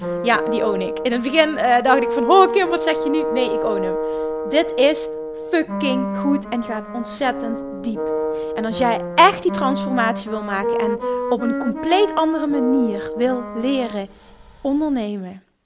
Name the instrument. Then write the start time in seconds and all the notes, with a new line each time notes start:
bassoon
0.00 F3
0.31 D#3
1.10 G#3
1.85 A#3
2.62 D#3
5.67 G3
6.42 G#3
7.18 C#3
7.93 D#3
8.69 F3
9.47 G3
10.24 G#3
10.59 A#3
10.98 B3
11.36 C#4
11.73 D#4
12.49 D#3
13.25 G#3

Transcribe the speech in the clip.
Ja, die own ik. In het begin uh, dacht ik van, oh Kim, wat zeg je nu? Nee, ik own hem. Dit is fucking goed en gaat ontzettend diep. En als jij echt die transformatie wil maken en op een compleet andere manier wil leren ondernemen